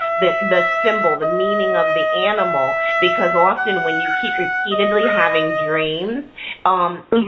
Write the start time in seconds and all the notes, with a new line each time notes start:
0.00 E5
1.21 D#5
2.36 E5
3.56 F#5
4.71 D#5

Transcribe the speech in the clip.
the the symbol, the meaning of the animal because often when you keep repeatedly having dreams, um